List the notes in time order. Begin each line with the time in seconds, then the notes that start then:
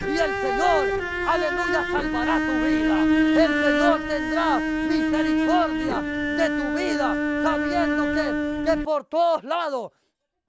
0.01 G4
0.99 F4
2.01 D#4
3.43 D4
3.92 D#4
5.92 D4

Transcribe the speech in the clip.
Y el Señor aleluya, salvará tu vida. El Señor tendrá misericordia de tu vida, sabiendo que, que por todos lados